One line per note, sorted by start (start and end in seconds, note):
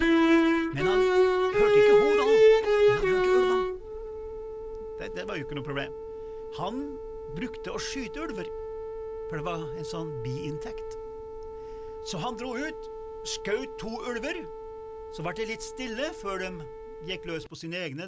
0.00 0.74 E4
0.79 1.52 F#4
1.52 2.25 G#4
2.25 2.63 A4
2.64 3.02 G#4
3.02 3.78 F#4
3.78 17.45 A4